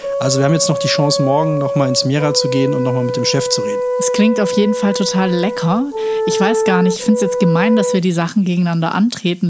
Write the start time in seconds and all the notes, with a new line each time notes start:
0.00 C#5
2.16 B4
5.91 A4
6.99 B4